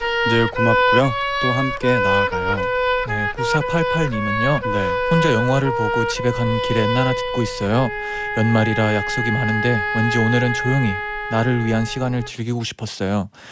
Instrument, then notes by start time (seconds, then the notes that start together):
oboe
0.00 A#4
0.54 B4
1.02 C#5
1.82 B4
2.30 A#4
2.56 B4
3.07 G#4
3.37 A#4
3.59 B4
4.11 C#5
4.61 B4
5.64 A#4
6.15 B4
7.69 G#4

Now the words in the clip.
늘 고맙고요. 또 함께 나아가요. 네, 9488님은요. 네. 혼자 영화를 보고 집에 가는 길에 엔나나 듣고 있어요. 연말이라 약속이 많은데 왠지 오늘은 조용히 나를 위한 시간을 즐기고 싶었어요.